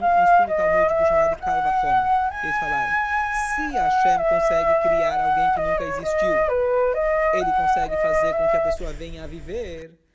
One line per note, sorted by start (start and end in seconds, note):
0.00 0.47 F5
0.47 0.88 D#5
0.88 1.34 E5
1.40 2.30 F#5
2.30 3.69 G#5
3.71 4.17 F#5
4.17 5.10 E5
5.10 5.56 F#5
5.56 5.78 D#5
5.78 6.01 C#5
6.02 6.48 D#5
6.48 6.94 B4
6.94 7.40 D#5
7.40 7.86 F#5
7.87 8.31 D#5
8.31 8.78 E5